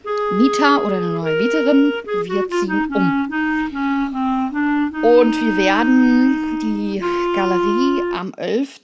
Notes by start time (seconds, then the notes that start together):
0.04 G#4
1.22 A#4
2.05 G#4
2.26 F#4
2.49 F4
2.66 D#4
2.87 C#4
3.28 D#4
3.71 C#4
4.10 C4
4.51 D4
4.90 D#4
6.99 F4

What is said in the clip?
Mieter oder eine neue Mieterin. Wir ziehen um. Und wir werden die Galerie am 11.